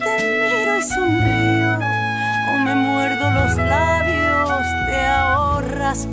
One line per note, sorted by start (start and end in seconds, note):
0.00 0.87 E5
0.90 1.79 F#5
1.80 2.65 G#5
2.65 3.55 F#5
3.57 4.46 E5
4.48 5.37 F#5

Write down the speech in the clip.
te miro y sonrío o me muerdo los labios, te ahorras